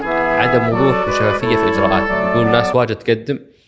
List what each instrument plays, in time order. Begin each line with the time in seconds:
0.00 bassoon E3, clarinet B3, oboe G#4, flute E5
0.70 bassoon F#3, clarinet F#4, oboe A4, flute D5
1.06 bassoon G#3, oboe B4
1.39 bassoon A3, clarinet E4, oboe A4, flute C#5
1.73 bassoon G3
2.07 bassoon F#3, clarinet A3, flute D5
2.42 clarinet B3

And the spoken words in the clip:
عدم وضوح وشفافية في اجراءاته يقول ناس واجد تقدم